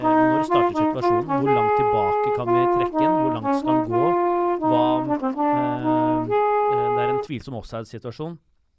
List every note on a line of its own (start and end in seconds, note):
0.01 0.47 D#4
0.47 0.71 F4
0.71 0.96 D#4
0.99 1.23 F4
1.25 1.43 C#4
1.43 2.40 G#4
2.42 2.90 F4
2.90 3.39 D#4
3.39 3.62 C#4
3.62 3.86 D#4
3.87 4.58 F4
4.58 5.06 D#4
5.06 5.18 D4
5.20 5.32 C4
5.34 5.80 D4
5.80 6.27 D#4
6.27 7.23 G#4